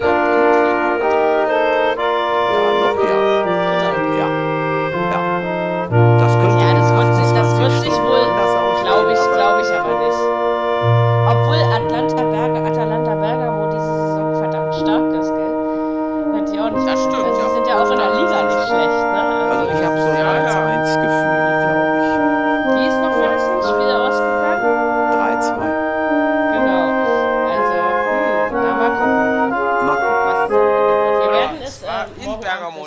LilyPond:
<<
  \new Staff \with { instrumentName = "clarinet" } { \time 4/4 \tempo 4 = 61 ais'4. c''8 d''4 dis''8 d''8 | c''2 ais'2 | d''4 f''4 d''2 | g''1~ |
g''2 f''2 | g''1 | f''2 g''2 | gis''4 fis''4 f''4 dis''4 | }
  \new Staff \with { instrumentName = "saxophone" } { \time 4/4 f'4 g'8 a'8 ais'2~ | ais'4 a'4 f'2 | ais'4 c''4 ais'2~ | ais'1~ |
ais'4 c''2 ais'4~ | ais'2. c''4~ | c''4 ais'2 c''4~ | c''4 ais'4 gis'8 ais'8 c''4 | }
  \new Staff \with { instrumentName = "trombone" } { \time 4/4 d'4 dis'4 f'4 g'4~ | g'4 f'8 dis'8 d'2 | f'1 | dis'1~ |
dis'2. d'4 | dis'1~ | dis'4 d'4 dis'2 | f'8 dis'8 cis'8 dis'8 f'8 fis'8 gis'4 | }
  \new Staff \with { instrumentName = "tuba" } { \time 4/4 ais2~ ais8 gis8 g8 f8 | dis4 f4 ais,2 | ais4 a4 ais4 ais,4 | dis2. dis'4~ |
dis'8 d'8 c'8 ais8 gis4 ais4 | dis2 dis'8 d'8 c'8 ais8 | gis4 ais4 dis'8 d'8 c'8 ais8 | gis4 ais8 c'8 cis'4 gis4 | }
>>